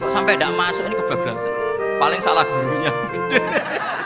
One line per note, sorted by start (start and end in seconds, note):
0.00 0.42 C4
0.00 0.43 E4
0.00 0.44 G4
0.00 1.32 C5
0.42 0.64 F3
0.42 1.76 F4
0.42 0.66 A4
0.66 0.87 G3
0.66 0.89 A#4
0.87 1.09 A3
0.87 1.31 C5
1.11 1.30 F3
1.30 1.52 A#3
1.30 2.18 A#4
1.30 1.78 D5
1.57 1.77 A3
1.77 2.21 G3
1.77 2.22 G4
1.77 2.22 D#5
2.18 2.65 A3
2.18 3.31 F4
2.18 2.84 C5
2.18 2.65 C5
2.65 3.09 A#3
2.65 3.08 D5
2.86 3.08 A#4
3.08 3.53 F3
3.08 3.53 A4
3.08 3.52 C5
3.31 3.53 D#4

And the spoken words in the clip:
Kok sampai tidak masuk ini kebablasan. Paling salah gurunya.